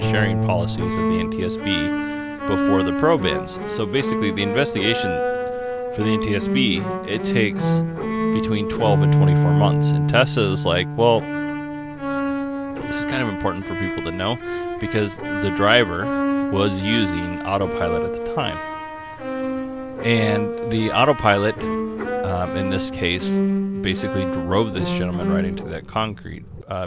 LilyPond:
\new Staff \with { instrumentName = "double bass" } { \time 4/4 \tempo 4 = 75 a,4 a4 d'4 cis'4 | fis8 gis8 a8 ais8 b4. a8 | g8 fis8 g8 e8 a4 d4~ | d2 d'4 cis'4 |
d'4 e'4 f'8 e'8 d'4 | cis'4 d'4 ais4 dis'4 | c'4 ais4 dis'4 a8 b8 | c'4 g4 c'4 f8 g8 | }